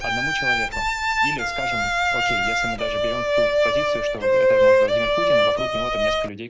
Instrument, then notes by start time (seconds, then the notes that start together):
violin
0.00 G5
0.71 A5
1.38 F5
2.78 D5
4.21 C5
4.88 D5
5.57 D#5